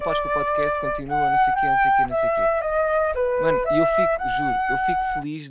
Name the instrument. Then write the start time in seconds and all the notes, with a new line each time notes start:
flute
0.00 D5
1.08 F#5
1.55 G5
2.10 E5
2.61 D#5
3.14 B4
3.65 E5
4.18 F#5